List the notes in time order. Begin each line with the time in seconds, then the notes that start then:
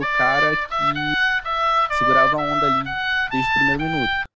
0.00 D5
0.70 E5
0.94 F#5
1.44 E5
1.89 D5
2.37 E5
2.85 F#5
3.30 A5
3.78 G5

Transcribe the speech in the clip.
o cara que segurava a onda ali desde o primeiro minuto.